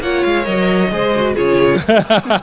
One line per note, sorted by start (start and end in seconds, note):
0.00 0.22 A#3
0.00 0.44 F4
0.00 0.91 C#5
0.00 0.24 F#5
0.24 0.46 G#3
0.24 0.44 F5
0.44 0.91 F#3
0.44 0.89 A#4
0.44 1.34 D#5
0.91 1.36 G#3
0.91 1.14 G#4
0.91 1.34 C5
1.15 1.36 F#4
1.34 1.78 C#3
1.34 1.78 F4
1.34 1.78 G#4
1.34 1.78 C#5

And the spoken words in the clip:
deskovku a ta je taky jenom na půl cesty.